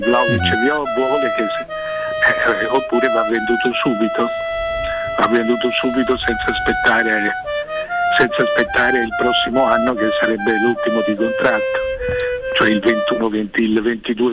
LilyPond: \new Staff \with { instrumentName = "clarinet" } { \time 4/4 \tempo 4 = 145 cis''4 fis''4 e''2 | dis''2. e''4 | fis''4 e''2.~ | e''2. fis''4~ |
fis''2 d''8 dis''8 f''4 | d''4 g''4 f''4 e''4 | d''4 g''4 d''4 c''4~ | c''4 b'4 c''4 d''4 | }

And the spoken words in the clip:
Vlaovic mm vuole, che eh, oppure va venduto subito, va venduto subito senza aspettare, senza aspettare il prossimo anno che sarebbe l'ultimo di contratto, cioè il 21, 20, il 22,